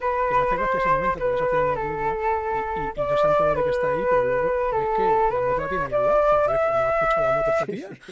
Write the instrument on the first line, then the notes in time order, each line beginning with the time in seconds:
flute
0.01 B4
0.57 C5
1.19 B4
1.75 A4
2.97 D5
3.55 B4
4.72 A4
5.30 B4
5.58 C#5
5.91 D5
6.47 E5